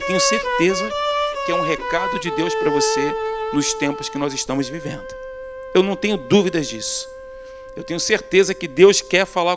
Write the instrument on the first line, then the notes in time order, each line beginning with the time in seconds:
violin
0.00 C#5
0.43 B4
0.68 C#5
0.90 D5
1.34 C#5
1.80 B4
2.24 A4
4.46 C5